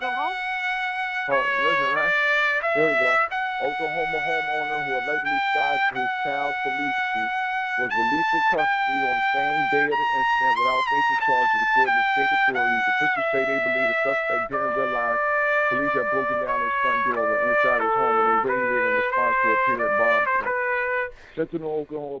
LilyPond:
\new Staff \with { instrumentName = "trumpet" } { \time 4/4 \tempo 4 = 91 fis''2 cis''4 d''4 | e''4 fis''2. | g''4 fis''2. | a''4 g''2 ais''4 |
c'''8 ais''8 a''4 g''4 fis''4 | e''2 d''2~ | d''4 cis''4 d''4 a'4 | b'4 c''4 d''8. c''16 b'4 | }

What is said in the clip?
go home. Oh, listen, right? Here we go. Oklahoma homeowner who allegedly shot his town's police chief was released from custody on the same day of the incident without facing charges, according to state authorities. Officials say they believe the suspect didn't realize police had broken down his front door were inside his home when they raided it in response to a apparent bomb threat. Sentinel Oklahoma